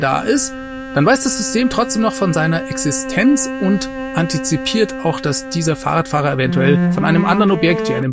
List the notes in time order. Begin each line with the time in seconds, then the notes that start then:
0.00 C4
6.44 F3
6.94 G3
7.51 A3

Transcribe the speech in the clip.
da ist, dann weiß das System trotzdem noch von seiner Existenz und antizipiert auch, dass dieser Fahrradfahrer eventuell von einem anderen Objekt wie einem